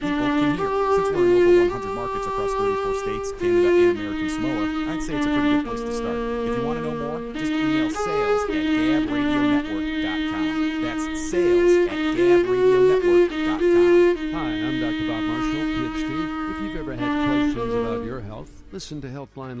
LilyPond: \new Staff \with { instrumentName = "viola" } { \time 4/4 \tempo 4 = 106 d'4 g'4 f'4 g'4~ | g'2 f'4 dis'4~ | dis'4 d'4 ais2~ | ais4 dis'4 gis'4 dis'4 |
d'4 dis'2. | f'4 dis'8 f'8 fis'4 f'8 dis'8 | f'4 dis'2.~ | dis'2 d'4 ais4 | }